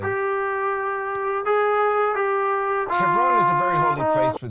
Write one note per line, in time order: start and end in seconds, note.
0.02 1.45 G4
1.45 2.15 G#4
2.15 2.87 G4
2.89 3.97 F4
3.98 4.34 D#4